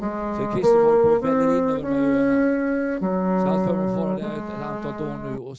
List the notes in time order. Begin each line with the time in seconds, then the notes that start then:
0.00 G#3
0.61 A#3
1.21 C4
1.81 C#4
3.00 F#3
4.21 G#3